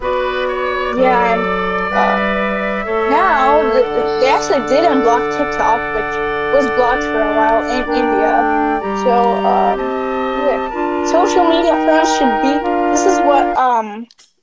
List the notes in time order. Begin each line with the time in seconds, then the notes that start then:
0.00 B3 F#4 B4 D5
0.48 C#5
0.96 F#3 A4 D5
1.90 G3 B4 E5
2.84 A3 A4 C#5
3.81 D3 D5 F#5
6.91 D4
7.85 A#3 D4 G5
8.33 A3
8.80 G3 G4 A#5
9.74 C4 D#5 A5
10.69 D4 F4 A#4
11.65 D#4 G5
12.60 D4 F4 F5